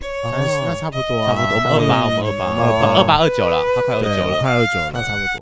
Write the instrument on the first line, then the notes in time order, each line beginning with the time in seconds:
violin
0.01 C#5
0.92 D#5
1.36 E5
1.78 D#5
2.24 C#5
3.18 B4
4.03 D#5
4.45 F5
4.95 F#5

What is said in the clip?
三十、哦那差不多啊，差不多，我们嗯二八，我们二八，我们二八二八二九了，他快二对我九了。快二九了，那差不多。